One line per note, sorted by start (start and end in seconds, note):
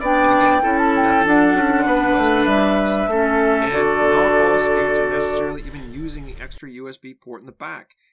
0.00 0.62 B3
0.00 0.61 D4
0.00 0.62 D5
0.00 0.78 G5
0.61 1.25 C#4
0.61 1.23 E4
0.61 1.85 A4
0.78 0.93 A5
0.95 1.26 G5
1.23 3.09 D4
1.23 1.54 D4
1.23 2.44 F#5
1.54 1.85 C#4
1.85 2.16 B3
1.85 3.10 B4
2.17 2.45 A3
2.44 3.06 G3
2.44 3.68 E5
3.06 3.68 A3
3.06 3.71 C#4
3.06 5.58 A4
3.71 5.57 D3
3.71 5.57 F#4
3.71 5.58 D5